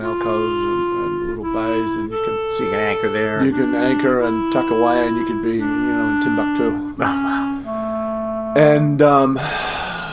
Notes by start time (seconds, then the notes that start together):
0.00 F4
1.39 E4
2.08 A4
3.48 D4
4.17 E4
5.56 D4
6.94 C#4
7.62 A3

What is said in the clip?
alcoves and, and little bays, and you can so you can anchor there. you can anchor and tuck away, and you could be you know in Timbuktu. Oh, wow. And um,